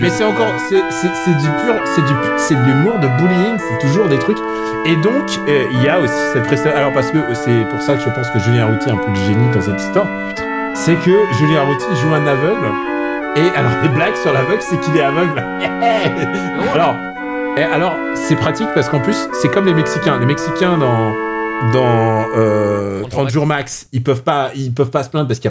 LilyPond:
<<
  \new Staff \with { instrumentName = "trumpet" } { \time 4/4 \tempo 4 = 84 fis''4 g''4 fis''8 cis''8 d''8 fis''8 | e''4. d''8 cis''2 | d''4 e''4 fis''2~ | fis''4. e''2 a''8~ |
a''8 gis''2 fis''4 gis''8~ | gis''4. fis''2~ fis''8~ | fis''4 e''4 fis''8 e''8 d''4~ | d''4 cis''2. | }
  \new Staff \with { instrumentName = "trumpet" } { \time 4/4 b'2 a'2 | b'4 a'8 gis'8 a'2~ | a'1~ | a'8 b'2 a'8 b'8 cis''8~ |
cis''8 d''4 cis''8 b'8 a'4 d''8~ | d''8 cis''4 ais'2~ ais'8 | b'4. a'4. b'4~ | b'4 a'2. | }
  \new Staff \with { instrumentName = "clarinet" } { \time 4/4 dis'4 e'2 d'8 cis'8 | b4 e'2. | d'4. cis'8 d'2~ | d'2~ d'8 cis'4 fis'8~ |
fis'4. f'4 fis'4.~ | fis'8 f'4 cis'2~ cis'8 | d'4 e'4 d'8 e'8 fis'4 | e'1 | }
  \new Staff \with { instrumentName = "bassoon" } { \time 4/4 b4 e'4 d'8 cis'8 b8 a8 | gis8 fis8 e4 a4 g4 | fis8 d8 a4 d4 d'4 | cis'8 b8 a8 g4 a8 gis8 fis8~ |
fis8 b4 cis'8 d'4 cis'8 b8~ | b8 cis'4 fis2~ fis8 | b4 cis'4 d'8 cis'8 b8 a8 | g8 e8 a2. | }
>>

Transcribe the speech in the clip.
mais c'est encore, c'est du pur, c'est du, c'est de l'humour de bullying, c'est toujours des trucs. Et donc, euh, il y a aussi cette prestation. Alors, parce que euh, c'est pour ça que je pense que Julien Routy est un peu le génie dans cette histoire. C'est que Julien Routy joue un aveugle. Et alors, les blagues sur l'aveugle, c'est qu'il est aveugle. alors, et alors, c'est pratique parce qu'en plus, c'est comme les Mexicains. Les Mexicains dans dans euh, 30 jours max, ils peuvent pas, ils peuvent pas se plaindre parce qu'il